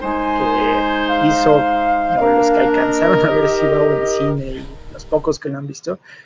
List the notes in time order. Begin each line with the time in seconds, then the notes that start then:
0.00 G#3 D#4 C5 G#5
1.08 F5
2.18 A#3 D4 A#4
2.72 D#5
3.27 D#3 G4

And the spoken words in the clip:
que hizo, los que alcanzaron a ver Sibao en cine y los pocos que lo han visto,